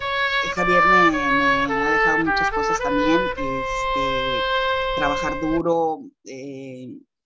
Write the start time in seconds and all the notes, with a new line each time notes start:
0.00 C#5
0.56 D5
1.12 C#5
1.68 A4
2.25 G4
2.51 A4
2.79 B4
3.36 C5